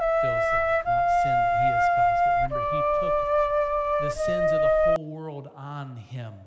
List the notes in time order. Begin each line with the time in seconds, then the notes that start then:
0.00 E5
0.84 F5
2.50 D5
4.15 D#5